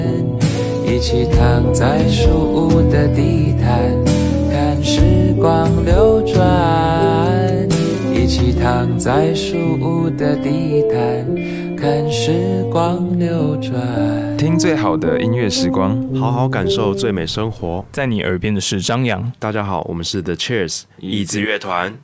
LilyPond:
\new Staff \with { instrumentName = "tuba" } { \time 4/4 \tempo 4 = 112 b,4 b4 ais4 b4 | ais4 b4 fis4 b4 | cis'4 d'4 g4 a4 | d4 g2 c'4 |
f4 g4 c4 c'4 | a4 f4 ais2 | f4 c'4 d'4 dis'4 | b4 c'4 c4 g4 | }